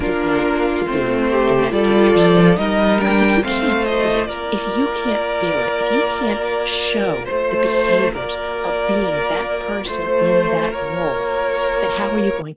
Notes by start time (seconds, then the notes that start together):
0.00 A#3 D4 F4 A#4
0.86 A3 C4 C5
1.29 G4
1.70 G3 F4 A4 D5
2.14 F3
2.56 G3 D#4 A#4 D#5
2.99 D4 G5
3.42 A3 C4 C5 F5
3.84 F4 D#5
4.25 A#3 A#4 D5
7.25 A3 C5
8.13 A#3 A#4 D5
9.86 A3 C5
10.70 A#3 A#4 C#5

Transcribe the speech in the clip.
it is like to be in that future state. Because if you can't see it, if you can't feel it, if you can't show the behaviors of being that person in that role, then how are you going